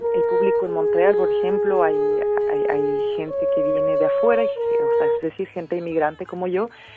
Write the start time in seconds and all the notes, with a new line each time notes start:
0.00 A#4
0.65 G#4
3.27 C#5
4.55 A#4